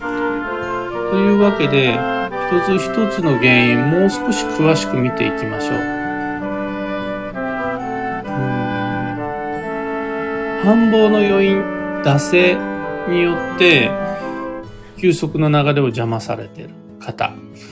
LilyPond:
<<
  \new Staff \with { instrumentName = "flute" } { \time 4/4 \tempo 4 = 131 ais'4 c''4 d''4 e''4 | f''4 g''4 e''4 a''8 g''8 | fis''2 e''2 | fis''2 d''2 |
e''4 fis''4 g''2 | fis''4 e''2. | fis''4 d''2 b'4~ | b'4 c''4 d''4 c''4 | }
  \new Staff \with { instrumentName = "oboe" } { \time 4/4 f'2 ais'2 | c''4 d''4 c''4 a'4~ | a'4 b'2 a'4~ | a'2 b'2 |
g'4 a'4 b'2 | a'1~ | a'2. g'4~ | g'1 | }
  \new Staff \with { instrumentName = "clarinet" } { \time 4/4 d'4 f'2 g'4 | c'4 g'2 e'4 | d'2. cis'4 | d'1 |
c'2 d'2~ | d'4 cis'2. | d'8 cis'8 d'2.~ | d'4 c'4. b8 e'4 | }
  \new Staff \with { instrumentName = "bassoon" } { \time 4/4 ais4 a4 ais4 a8 g8 | a4 b4 c'4 cis'4 | d'8 cis'8 b8 a8 g4 a4 | d2 g2 |
c'8 b8 a4 g2 | d4 a2. | d4 fis2 g4 | d4 e8 f8 g4 c4 | }
>>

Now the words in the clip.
というわけで、一つ一つの原因、もう少し詳しく見ていきましょう。繁忙の余韻、惰性によって、休息の流れを邪魔されている方。